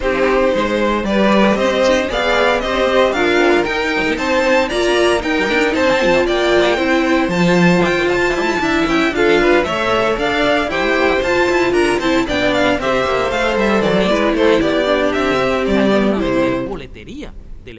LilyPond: <<
  \new Staff \with { instrumentName = "violin" } { \time 4/4 \tempo 4 = 115 c''2 d''4 dis''4 | f''4 dis''4 f''4 g''4 | a''4 ais''4 g''4 a''4 | g''2 a''4 g''8 a''8~ |
a''4 g''8 f''4 e''4 f''8~ | f''8 g''4 a''4 ais''8 a''8 g''8 | f''8 e''4 f''8 e''8 d''4 c''8 | d''4 e''4 d''4 c''4 | }
  \new Staff \with { instrumentName = "violin" } { \time 4/4 g'4 c''4 b'4 c''4 | d''4 c''4 ais'2 | c''4 d''4 ais'4 c''4 | d''4 c''2.~ |
c''8 e''4 a'8 b'8 cis''4 d''8~ | d''8 c''2 ais'8 c''8 d''8~ | d''8 c''2~ c''8 b'8 a'8 | g'1 | }
  \new Staff \with { instrumentName = "viola" } { \time 4/4 dis'2 g'2 | gis'4 g'4 f'4 dis'4~ | dis'4 f'4 dis'4. f'8~ | f'4 e'4 f'2~ |
f'8 e'4 f'4 a'4.~ | a'8 g'4 f'4. e'8 d'8~ | d'8 g'4 a'4. e'4~ | e'8 d'4 c'4 b8 e'4 | }
  \new Staff \with { instrumentName = "cello" } { \time 4/4 c'4 gis4 g4 c'4 | b4 c'4 d'4 dis'4 | c'4 ais4 dis'8 d'8 c'4 | ais4 c'4 f4 f'4 |
e'8 d'8 cis'8 d'4 a4 d'8~ | d'8 e'4 f'8 e'8 d'8 c'8 b8~ | b8 c'8 ais8 a8 g8 fis8 gis8 a8 | b4 c'4 g4 c4 | }
>>